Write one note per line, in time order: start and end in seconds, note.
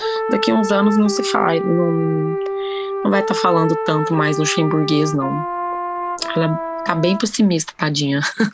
0.00 1.03 A4
1.03 3.10 G4
3.10 4.13 A4
4.13 5.17 G4
5.20 6.20 F4
6.20 7.24 E4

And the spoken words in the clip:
daqui a uns anos, não se faz, não, não vai estar tá falando tanto mais luxemburguês, não. Ela tá bem pessimista, tadinha.